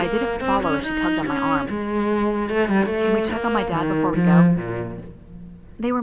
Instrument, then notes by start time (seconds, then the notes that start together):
cello
0.00 A#3
0.40 C4
0.62 C#4
0.83 D#4
1.26 C#4
1.69 G#3
2.49 A3
2.68 G3
2.86 A3
3.32 A#3
3.72 D#3
4.15 F3
4.56 A#2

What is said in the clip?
I didn't follow as she tugged on my arm. Can we check on my dad before we go? They were